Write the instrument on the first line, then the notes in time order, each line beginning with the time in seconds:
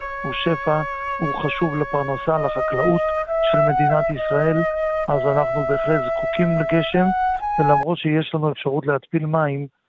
flute
0.00 C#5
2.33 D#5
3.26 E5
3.68 F#5
3.89 E5
4.15 D#5
5.09 E5
6.91 F#5
7.40 G#5